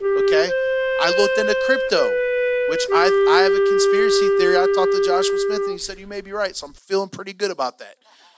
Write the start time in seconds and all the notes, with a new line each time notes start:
0.00 G4
0.45 C5
1.93 B4
2.88 G4